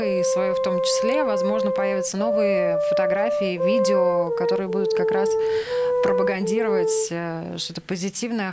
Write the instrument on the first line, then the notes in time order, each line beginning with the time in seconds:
horn
0.00 C5
2.17 D5
3.56 C5
4.26 A#4
4.66 A4
5.66 B4
6.40 A4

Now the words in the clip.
и свое в том числе, возможно, появятся новые фотографии, видео, которые будут как раз пропагандировать э, что-то позитивное,